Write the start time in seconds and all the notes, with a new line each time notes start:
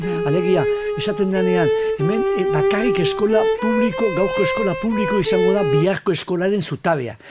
0.01 G#4
1.33 A4
1.98 G4
3.28 A4
3.58 B4
3.90 C5
4.90 B4
5.24 A4
5.56 G#4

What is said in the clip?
Mhm. Alegia, esaten danean, hemen e, bakarrik eskola publiko, gaurko eskola publiko izango da biharko eskolaren zutabea.